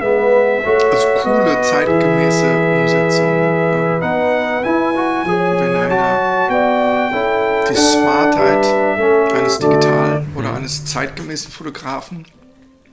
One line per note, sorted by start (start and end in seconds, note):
0.00 0.62 G#3
0.00 0.63 B3
0.00 0.63 B4
0.00 1.24 E5
0.64 1.23 A3
0.64 1.84 F#4
0.64 1.25 C#5
1.23 1.85 B3
1.23 5.28 B4
1.23 1.86 D#5
1.84 4.02 E3
1.84 4.00 G#4
1.84 4.01 E5
4.00 4.64 B3
4.00 4.62 D#4
4.00 4.63 F#5
4.63 4.94 E4
4.63 5.24 E4
4.63 5.87 G#5
4.95 5.26 F#4
5.24 5.86 F3
5.24 5.89 G#4
5.24 6.52 C#5
5.87 6.48 F#3
5.87 7.12 F#4
5.87 6.49 A5
6.48 7.10 B3
6.48 7.11 D5
6.48 7.73 G5
7.11 7.73 C#4
7.11 7.74 E4
7.11 8.35 A4
7.74 8.36 D4
7.74 8.98 D4
7.74 8.36 F#5
8.35 8.96 G3
8.35 8.97 B4
8.35 9.61 E5
8.96 9.58 A3
8.96 9.59 C#4
8.96 9.30 A4
9.30 9.57 G4
9.57 10.21 D3
9.57 10.21 A3
9.57 10.19 F#4
9.57 10.23 D5